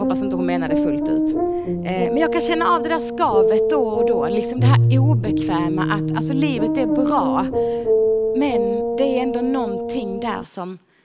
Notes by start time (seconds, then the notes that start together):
0.00 C4
0.68 D4
1.01 D#4
1.36 F4
1.65 F3
1.96 A#3
3.31 A3
3.93 A#3
4.57 A#2
5.24 D#3
6.58 D#4
6.88 D4
7.19 C4
7.52 A#3
7.84 A3
8.48 A#3